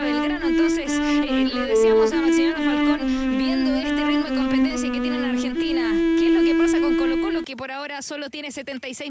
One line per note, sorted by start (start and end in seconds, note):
0.00 0.40 D4
0.41 0.84 E4
0.86 1.27 D4
1.27 1.48 C4
1.52 1.68 B3
1.68 2.11 A3
2.12 2.54 E4
2.56 2.98 D4
2.98 3.82 C4
3.82 4.24 D4
4.26 4.69 C4
4.70 5.55 B3
5.55 7.44 E4